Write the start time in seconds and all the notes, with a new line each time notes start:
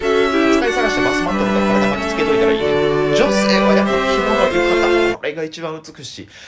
0.00 C#4 F#4 A4 E5
0.31 E4 G4
0.62 D4 F#4 F#5
1.27 G3 B4 E5
1.93 A3 C#4 A4
2.59 D3 F#4 D5
3.22 G3 G4 B4
3.84 C4 C5 E5
4.17 B3
4.50 A3 F4 F5